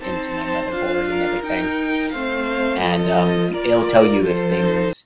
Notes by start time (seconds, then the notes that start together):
0.00 C4 D#4 C5 A5
0.69 D4 F4 F5
1.10 A#4
1.41 D#4 G5
2.09 A3 C4 C5 F5
2.79 F3 F4 A4 D#5
3.52 A#3 A#4 D5
4.20 F3 A4 C5
4.59 D#4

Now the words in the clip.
into my motherboard and everything and um, it'll tell you if things